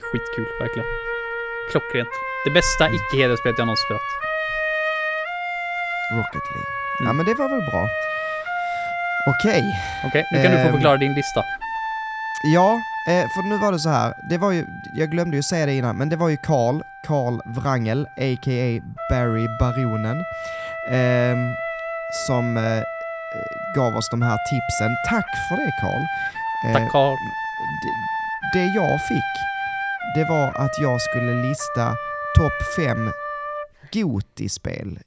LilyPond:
\new Staff \with { instrumentName = "trumpet" } { \time 4/4 \tempo 4 = 57 ais'2 c''4 cis''4 | dis''4 f''4 cis''4 dis''4 | f''4 g''2 a''4~ | a''4 g''2.~ |
g''2 e''2~ | e''2. f''4 | g''4 a''2 g''4~ | g''8 f''8 dis''4 d''2 | }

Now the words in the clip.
skitkul, verkligen. Klockrent. Det bästa Mm. icke-hederspelet jag någonsin spelat. Rocket League. Ja Mm. men det var väl bra. Okej, Okej, nu kan du få Ehm, förklara din lista. ja, eh, för nu var det så här, det var ju, jag glömde ju säga det innan, men det var ju Karl, Karl Wrangel, a.k.a. Barry Baronen, ehm, som eh, gav oss de här tipsen. Tack för det Karl. Eh, Tack Karl. det, det jag fick, det var att jag skulle lista topp fem Goti-spel